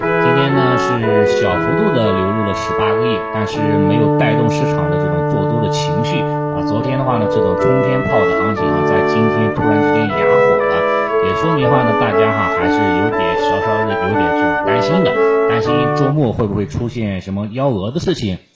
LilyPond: <<
  \new Staff \with { instrumentName = "trumpet" } { \time 4/4 \tempo 4 = 119 b'4 a'4 b'2 | cis''2. fis''4~ | fis''1~ | fis''2. e''4~ |
e''4 d''2 fis''4 | e''4 d''4 cis''4 d''4 | e''4 fis''4 a''4. g''8 | fis''4 e''2 d''4 | }
  \new Staff \with { instrumentName = "horn" } { \time 4/4 gis'4 fis'4 e'8 fis'8 gis'4 | a'1~ | a'1~ | a'2 b'2 |
a'8 e'8 fis'2 a'4 | b'2 a'4. gis'8 | a'1~ | a'4 b'4 a'2 | }
  \new Staff \with { instrumentName = "trombone" } { \time 4/4 e'4 cis'4 b4 e'4~ | e'2. d'4~ | d'1~ | d'1 |
cis'4 a2 d'4 | b4 e'2 d'4 | cis'4 d'4 e'8 d'8 e'4 | d'4. cis'16 b16 cis'4 fis'4 | }
  \new Staff \with { instrumentName = "tuba" } { \time 4/4 e4 fis4 gis4 e4 | a2. d4~ | d1~ | d4 d'8 cis'8 b8 a8 g4 |
a4 d2 d'4 | gis2 a4 b4 | a4 d'4 cis'2 | d'4 g4 a4 d4 | }
>>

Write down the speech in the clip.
今天呢是小幅度的流入了十八个亿，但是没有带动市场的这种做多的情绪，啊，昨天的话呢这种冲天炮的行情哈，在今天突然之间哑火了。也说明哈呢，大家哈还是有点稍稍的有点这种担心的，担心周末会不会出现什么幺蛾子事情，